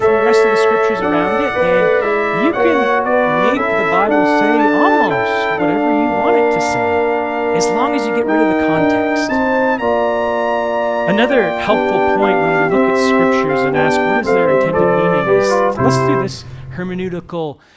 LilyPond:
<<
  \new Staff \with { instrumentName = "trumpet" } { \time 4/4 \tempo 4 = 118 e''2 fis''2 | e''4 fis''4 d''4 e''4 | fis''4 a''4 g''4 f''4~ | f''1~ |
f''16 g''2 a''4 ais''8.~ | ais''2~ ais''16 g''4.~ g''16 | f''4 e''4. f''8 g''4 | f''8 e''8 d''2 c''4 | }
  \new Staff \with { instrumentName = "horn" } { \time 4/4 cis''2 d''2~ | d''4 cis''4 b'4 a'4~ | a'1 | ais'1~ |
ais'2~ ais'16 c''4 d''8.~ | d''2. g'4~ | g'1 | c''2 b'4 g'4 | }
  \new Staff \with { instrumentName = "trombone" } { \time 4/4 a'2. b'4 | e'4 fis'2 e'4 | d'2 e'4 d'4~ | d'1~ |
d'16 dis'2. f'8.~ | f'2. d'4~ | d'4 c'2 d'4 | c'4 a'4 g'8 f'8 e'4 | }
  \new Staff \with { instrumentName = "tuba" } { \time 4/4 a2 d'8 cis'8 b8 a8 | gis4 ais4 b4 cis'4 | d'2 cis'4 d'4 | ais1~ |
ais16 dis'4 d'4 c'4 ais8.~ | ais2. b4~ | b4 c'2 b4 | a8 g8 f4 g4 c4 | }
>>